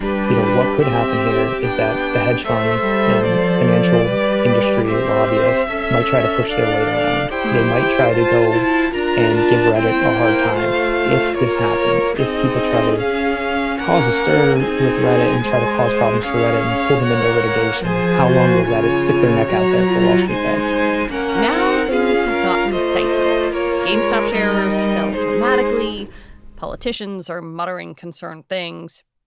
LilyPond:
<<
  \new Staff \with { instrumentName = "violin" } { \time 4/4 \tempo 4 = 74 b'4 e''4 g''4 e''4 | d''2 e''2 | f''4 g''4 a''4 ais''8 a''8 | g''4 f''4 cis''4 dis''4 |
f''4 fis''4 gis''2 | f''4 fis''4 gis''2 | ais''4 gis''4 fis''4 f''4 | dis''4 cis''4 dis''4 c''4 | }
  \new Staff \with { instrumentName = "violin" } { \time 4/4 g'2. c''4~ | c''4 b'4 c''4 e''4 | d''4 c''2 ais'4 | c''2 ais'4 gis'4~ |
gis'4 ais'4 gis'4 c''4 | cis''2 c''4 cis''4~ | cis''4 c''4 ais'4 gis'8 ais'8 | c''4 ais'2 gis'4 | }
  \new Staff \with { instrumentName = "viola" } { \time 4/4 d'4 c'4 d'4 a'4~ | a'4 g'2 a'4~ | a'4 g'4 f'8 e'8 f'4 | e'4 f'2 dis'4 |
cis'2 dis'4 gis'4~ | gis'4 ais'4 gis'8 fis'8 f'4 | fis'8 f'8 dis'4 cis'8 dis'8 f'4~ | f'2 dis'2 | }
  \new Staff \with { instrumentName = "cello" } { \time 4/4 g4 c'4 b4 a8 g8 | f4 g4 c'4 cis'4 | d'4 e'4 f'4 d'4 | c'8 ais8 a4 ais4 c'4 |
cis'4 ais4 c'4 gis4 | cis'4 ais4 f4 cis4 | fis4 gis4 ais8 c'8 cis'4 | a4 ais8 gis8 g4 gis4 | }
>>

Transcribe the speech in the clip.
you know, what could happen here is that the hedge funds and financial industry lobbyists might try to push their weight around. Hmm. They might try to go and give Reddit a hard time if this happens, if people try to cause a stir with Reddit and try to cause problems for Reddit and pull them into litigation, how long will Reddit stick their neck out there for Wall Street bets? Now things have gotten dicey. GameStop shares fell dramatically. Politicians are muttering concerned things.